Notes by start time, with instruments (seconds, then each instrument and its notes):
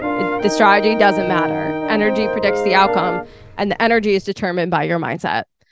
0.00 tuba D4, trombone F4, horn A#4, trumpet F5
0.39 tuba D#4, trombone D#4, trumpet G5
1.23 tuba D#3
1.65 tuba D#4
1.82 tuba D4
2.02 tuba C4, horn C5
2.20 tuba A#3
2.42 tuba G#3, trumpet F5
2.82 tuba A#3, trombone D4, horn A#4
3.02 horn G#4